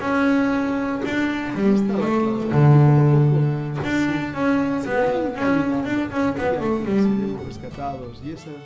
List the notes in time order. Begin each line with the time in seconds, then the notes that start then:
0.00 C#4
1.05 D4
1.54 G3
2.00 A3
2.51 D3
3.83 D4
4.34 C#4
4.85 B3
5.35 C#4
5.85 D4
6.10 C#4
6.37 B3
6.59 A3
6.85 G3